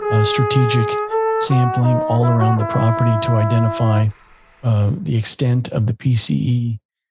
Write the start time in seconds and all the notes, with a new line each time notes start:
0.00 G#4
1.10 A4
1.49 F#4
1.82 D#4
2.22 E4
2.39 F#4
2.59 E4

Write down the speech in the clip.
strategic sampling all around the property to identify uh, the extent of the PCE